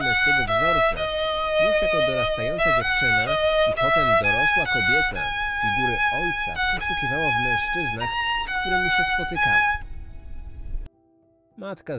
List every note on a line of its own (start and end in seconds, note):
0.00 0.47 F#5
0.47 0.94 E5
0.96 2.58 D#5
2.58 2.81 E5
2.81 3.26 F#5
3.26 3.73 D#5
3.76 4.23 E5
4.23 4.65 G#5
4.65 5.12 F#5
5.15 6.55 G#5
6.55 6.78 F#5
6.80 7.97 G#5
7.99 8.46 A#5
8.47 9.34 F#5
9.34 9.81 G#5